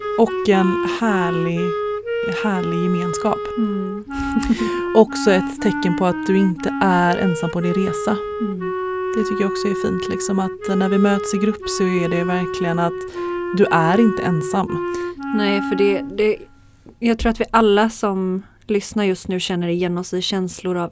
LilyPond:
\new Staff \with { instrumentName = "clarinet" } { \time 4/4 \tempo 4 = 119 gis'8 fis'8 f'4 fis'4 gis'4 | ais'4 gis'2. | cis'4 f'4 cis'4 d'4 | dis'4 cis'4 ais'4 gis'4~ |
gis'4 fis'2.~ | fis'4 gis'2 fis'4~ | fis'2 f'4 fis'4~ | fis'4 f'4 cis'2 | }